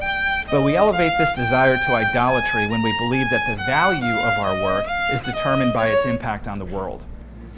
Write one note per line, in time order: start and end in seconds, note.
0.00 0.44 G5
0.47 0.91 D#5
0.92 1.36 F5
1.36 2.24 G5
2.26 2.70 G#5
2.70 3.11 A#5
3.11 3.55 G#5
3.57 4.01 F#5
4.01 4.43 F5
4.43 4.87 D#5
4.87 5.20 F5
5.23 5.33 F#5
5.33 5.77 D#5
5.77 6.21 C#5